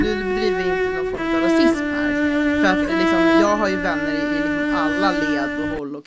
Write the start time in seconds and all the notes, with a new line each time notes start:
0.00 F#4
1.17 E4
1.73 D4
2.88 E4
3.45 D4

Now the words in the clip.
Nu, nu bedriver vi ju inte någon form av rasism här. För att liksom, jag har ju vänner i, i liksom alla led och håll och